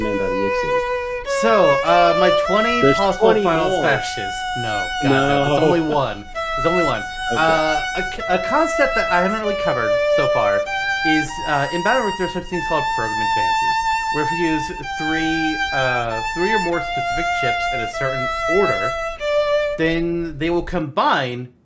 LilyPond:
\new Staff \with { instrumentName = "violin" } { \time 4/4 \tempo 4 = 97 b'2 cis''4 d''4 | e''4 fis''2.~ | fis''2~ fis''16 e''4 fis''8.~ | fis''4~ fis''16 e''2 d''8.~ |
d''4~ d''16 g''4 ais''4.~ ais''16~ | ais''16 a''2.~ a''8. | g''2 a''4 f''4~ | f''4 e''2 d''4 | }